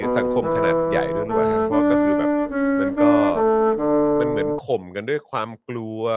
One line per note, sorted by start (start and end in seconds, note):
0.00 0.41 B2
0.41 1.25 E3
1.28 1.69 A3
1.69 2.49 D4
2.49 2.91 C#4
2.95 3.34 D4
3.34 3.76 A3
3.76 4.59 D3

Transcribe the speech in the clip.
สังคมขนาดใหญ่ด้วยหรือเปล่าอืฮะมเพราะก็คือแบบมันก็มันเหมือนข่มกันด้วยความกลัว